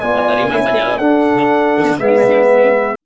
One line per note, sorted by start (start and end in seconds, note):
0.00 0.51 B3
0.00 0.49 F4
0.00 0.50 D5
0.00 0.98 G#5
0.49 0.99 C#4
0.49 0.99 E4
0.49 0.98 E5
0.98 1.97 D4
0.98 1.98 D4
0.98 1.96 A4
0.98 1.96 F#5
1.98 2.95 G#3
1.98 2.95 B3
1.98 2.95 B4
1.98 2.95 E5